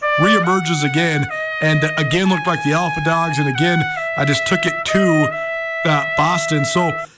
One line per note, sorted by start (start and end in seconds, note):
0.01 0.43 D5
0.43 1.30 F#5
1.30 2.18 D#5
2.23 3.54 G#5
3.54 3.96 F#5
3.96 4.84 E5
4.87 5.30 D#5
5.30 7.05 E5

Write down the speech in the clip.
reemerges again and again looked like the alpha dogs and again I just took it to uh, Boston. So